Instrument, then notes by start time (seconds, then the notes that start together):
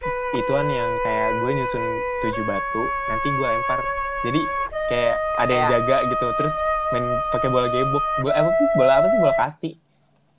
flute
0.01 B4
2.32 C#5
4.71 D#5
8.26 E5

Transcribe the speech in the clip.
sih ituan yang kayak gue nyusun tujuh batu nanti gue lempar. Jadi kayak ada yang jaga gitu terus main pakai bola gebok bola apa sih? Bola apa sih? Bola kasti.